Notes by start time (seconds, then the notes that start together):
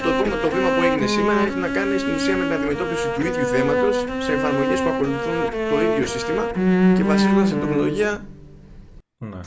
0.00 C4
0.27 A#3
0.51 C4
0.99 G#3
1.48 C#4
2.71 A#3
3.22 B3
4.08 C4
5.04 A#3
5.52 A3
6.05 A#3
6.55 F#3
7.01 G3
7.50 D3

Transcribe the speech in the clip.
το επόμενο το βήμα που έγινε σήμερα έχει να κάνει στην ουσία με την αντιμετώπιση του ίδιου θέματος σε εφαρμογές που ακολουθούν το ίδιο σύστημα και βασίζονταν σε τεχνολογία ναι.